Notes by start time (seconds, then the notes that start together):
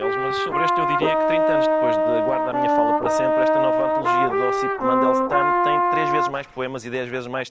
0.00 G4
0.51 F4
1.03 D#4
2.52 D4
3.04 D#4
4.04 F4
4.30 G4
4.79 C4
5.32 F4